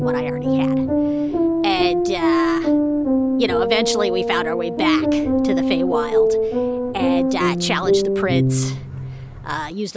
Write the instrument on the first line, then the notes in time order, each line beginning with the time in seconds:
tuba
0.00 B3
0.43 C4
0.87 D4
1.33 E4
1.78 F4
2.19 E4
2.63 D4
3.04 C4
3.49 A#3
4.77 D#4
5.02 D4
5.25 C4
5.90 A#3
6.10 A3
6.51 B3
6.99 C4
7.39 F3
7.84 G3
8.28 C3